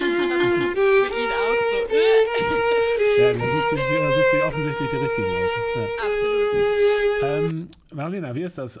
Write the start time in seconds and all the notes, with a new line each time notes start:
0.00 F4
0.74 G4
1.10 A#4
1.89 A4
2.26 A#4
2.97 G#4
3.38 A#4
3.75 C5
4.50 A#4
6.00 G#4